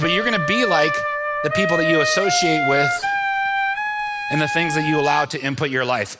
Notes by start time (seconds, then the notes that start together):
0.00 D5
1.50 D#5
2.23 F5
3.01 G5
3.75 G#5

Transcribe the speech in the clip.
But you're going to be like the people that you associate with and the things that you allow to input your life.